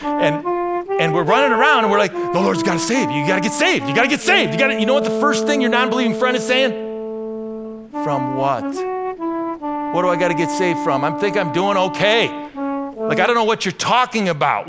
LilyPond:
\new Staff \with { instrumentName = "saxophone" } { \time 4/4 \tempo 4 = 144 d'4 f'4 g'4 a'4~ | a'4 f'4 e'4 d'4~ | d'4 cis'4 a2~ | a1~ |
a2. d'4~ | d'8 cis'8 fis'4 e'4 d'4~ | d'1~ | d'2 cis'4 a4 | }